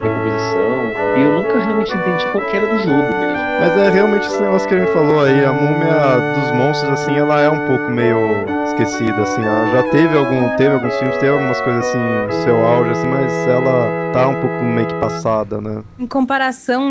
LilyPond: <<
  \new Staff \with { instrumentName = "trumpet" } { \time 4/4 \tempo 4 = 126 e''1 | d''4 e''4 fis''4 g''4 | fis''4 e''2 fis''4~ | fis''1~ |
fis''8. e''4 fis''2 a''16~ | a''8. gis''4. fis''8 e''4~ e''16~ | e''8. dis''4 e''2~ e''16~ | e''1 | }
  \new Staff \with { instrumentName = "horn" } { \time 4/4 a'2 b'4 a'4 | b'4 a'2 b'4 | fis'4 b'4 a'2~ | a'1~ |
a'2.~ a'16 b'8 c''16~ | c''16 b'4 cis''8 dis''4 cis''4~ cis''16~ | cis''8. b'2.~ b'16~ | b'1 | }
  \new Staff \with { instrumentName = "trombone" } { \time 4/4 cis'2 d'4 cis'4 | fis'4 e'4 d'2~ | d'2 cis'4 d'4~ | d'1~ |
d'8. a4 d'4 fis'4~ fis'16~ | fis'8. e'4 dis'4 gis'4 fis'16~ | fis'4.~ fis'16 gis'2~ gis'16~ | gis'1 | }
  \new Staff \with { instrumentName = "tuba" } { \time 4/4 a,4 a4 gis4 a4 | b4 cis'4 d'4 b4 | a4 g4 a4 d4~ | d2~ d8. d'4~ d'16~ |
d'8. cis'4 d'2 dis'16~ | dis'8. e'4 c'4 cis'8 b8 ais16~ | ais8. b4 e2~ e16~ | e1 | }
>>